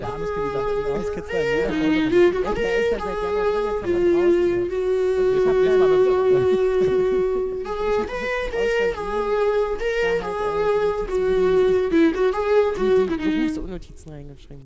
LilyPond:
\new Staff \with { instrumentName = "viola" } { \time 4/4 \tempo 4 = 141 gis'2. ais'4 | dis'4 f'8 fis'16 gis'16 ais'4 gis'4~ | gis'4 f'2 fis'4~ | fis'1~ |
fis'2 gis'4 b'4 | ais'4 gis'2 ais'4 | gis'2 fis'2 | e'8 fis'8 gis'4 fis'8. e'16 dis'4 | }